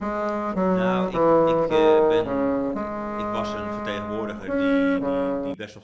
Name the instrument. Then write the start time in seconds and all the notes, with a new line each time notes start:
bassoon
0.00 G#3
0.54 F#3
1.12 E3
1.68 D#3
2.24 C#3
2.74 G#3
4.47 C#4
4.99 C#3